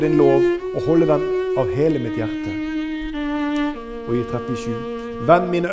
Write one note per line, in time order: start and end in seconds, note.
0.00 0.58 F4
0.58 1.85 F#4
1.88 3.13 D#4
3.13 3.74 D4
3.74 5.64 A#3